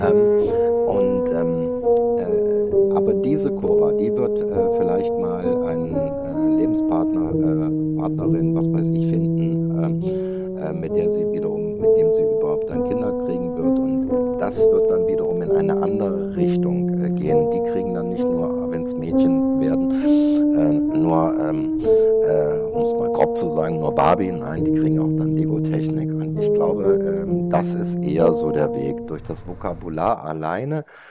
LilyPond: \new Staff \with { instrumentName = "tuba" } { \time 4/4 \tempo 4 = 66 gis8 ais8 b4 ais8 gis8 g4 | gis4 ais4 b8 cis'8 dis'4 | dis4 e2 fis4 | gis4 a4 b4 c'8 b8 |
a4 g4 f4 ais4 | b4 c'4 d'4 dis'4 | a4 ais2 dis4~ | dis4 gis8 g8 f4 ais4 | }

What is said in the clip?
Ähm, und ähm, äh, aber diese Cora, die wird äh, vielleicht mal einen äh, Lebenspartner, äh, Partnerin, was weiß ich, finden, ähm, äh, mit der sie wiederum, mit dem sie überhaupt dann Kinder kriegen wird. Und das wird dann wiederum in eine andere Richtung äh, gehen. Die kriegen dann nicht nur, wenn es Mädchen werden, äh, nur, ähm, äh, um es mal grob zu sagen, nur Barbie. Nein, die kriegen auch dann Lego-Technik. Und ich glaube, ähm, das ist eher so der Weg. Durch das Vokabular alleine